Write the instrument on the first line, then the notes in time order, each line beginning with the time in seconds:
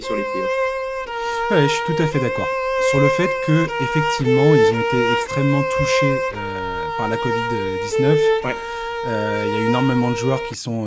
violin
0.02 C5
1.06 A#4
2.11 C5
3.67 A#4
4.24 A4
4.72 A#4
5.27 C5
6.34 A#4
7.90 A4
8.42 A#4